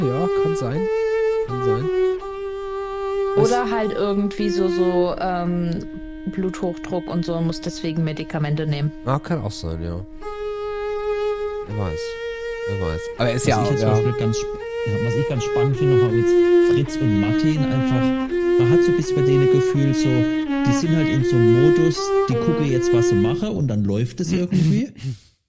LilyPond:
\new Staff \with { instrumentName = "viola" } { \time 4/4 \tempo 4 = 82 g'4 a'4 g'8 fis'8 g'4~ | g'2 f'4 dis'4~ | dis'1~ | dis'2 gis'2 |
ais'2 gis'2 | ais'4 gis'8 fis'8 f'4 dis'4 | c'4 f'4 fis'4 dis'4 | cis'8 dis'8 f'4 g'8 ais8 f'4 | }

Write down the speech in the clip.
ja, kann sein. Kann sein. Was- Oder halt irgendwie so, so ähm, Bluthochdruck und so und muss deswegen Medikamente nehmen. Ah, kann auch sein, ja. Wer weiß. Wer weiß. Aber er ist Was ja ich auch, jetzt zum ja. Beispiel ganz, ja, was ich ganz spannend finde, nochmal jetzt Fritz und Martin einfach, man hat so ein bisschen bei denen Gefühl, so, die sind halt in so einem Modus, die gucke jetzt, was sie mache und dann läuft es irgendwie.